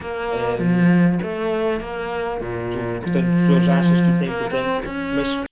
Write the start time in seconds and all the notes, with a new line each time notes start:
0.00 A#3
0.58 F3
1.22 A3
1.80 A#3
2.40 A#2
3.05 F3
4.26 A#3
4.50 C4
4.85 C#4